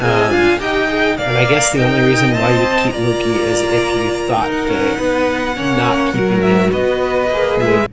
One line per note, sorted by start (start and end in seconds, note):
0.00 0.28 C4
0.00 0.29 G#4
0.00 0.30 D#5
0.00 0.58 G#5
0.28 0.57 D4
0.28 0.58 F4
0.28 0.59 F5
0.59 1.17 D#4
0.59 0.88 G4
0.59 1.18 D#5
0.59 1.17 G5
0.88 1.17 G#4
1.17 1.76 A#3
1.17 2.34 A#4
1.17 1.76 D5
1.17 1.75 F5
1.76 2.33 D#4
1.76 2.92 D#5
1.76 2.33 G5
2.33 2.92 C4
2.33 2.92 C5
2.33 2.89 A5
2.89 4.37 A#3
2.89 4.37 F4
2.89 4.38 D5
2.89 4.50 A#5
4.37 5.53 D#4
4.37 4.67 D#4
4.37 4.97 A#4
4.51 6.40 F#5
4.67 4.97 C#4
4.97 5.56 B3
4.97 5.55 B4
5.56 6.13 A#3
5.56 6.14 C#4
5.56 6.13 C#5
6.13 6.71 F#3
6.13 7.31 F#4
6.13 6.71 A#4
6.41 6.70 E5
6.72 7.30 B3
6.72 7.86 B4
6.72 7.59 D#5
7.30 7.59 A#3
7.30 7.86 G#4
7.59 7.86 G#3
7.59 7.86 E5